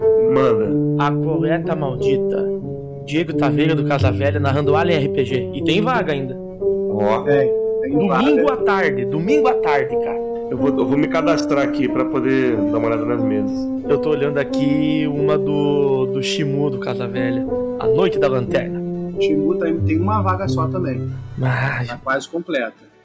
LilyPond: \new Staff \with { instrumentName = "tuba" } { \time 4/4 \tempo 4 = 91 a4 d4 e8 fis8 g4 | cis4 d4 g,4 g4 | fis8 e8 fis4 g4 a4 | ais8 a8 g4 a4 ais4 |
c'4 d'4 dis'4 d'4 | c'4 b4 c'4 g4~ | g2 c'8 b8 a8 g8 | f4 g4 g,4 c4 | }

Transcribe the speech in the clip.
manda. A Coleta Maldita. Diego Taveira do Casa Velha narrando Alien RPG. E tem vaga ainda. Ó, Tem, tem Domingo vaga. à tarde. Domingo à tarde, cara. eu vou, eu vou me cadastrar aqui pra poder dar uma olhada nas mesas. Eu tô olhando aqui uma do, do Shimu do Casa Velha. A Noite da Lanterna. Timu tem, tem uma vaga só também. Mas Tá quase completa.